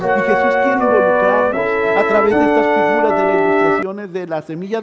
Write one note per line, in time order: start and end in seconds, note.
0.00 0.78 A#3
0.00 1.52 F#4
0.00 0.76 C#5
0.06 0.79 F#5
0.78 1.52 B3
0.78 1.54 B4
0.78 1.52 D5
1.52 2.28 C#4
1.52 2.31 E4
1.52 3.06 A4
1.52 2.28 E5
2.30 3.82 D4
2.30 3.83 D4
2.30 3.06 F#5
3.06 3.82 G4
3.06 3.83 E5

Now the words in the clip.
Y Jesús quiere involucrarlos a través de estas figuras de las ilustraciones de la semilla